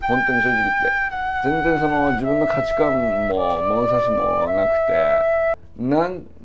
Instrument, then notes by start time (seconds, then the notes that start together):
flute
0.02 G5
1.10 F#5
2.22 E5
3.36 D5
4.46 E5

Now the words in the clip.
本当に正直言って。全然その自分の価値観も物差しもなくてなん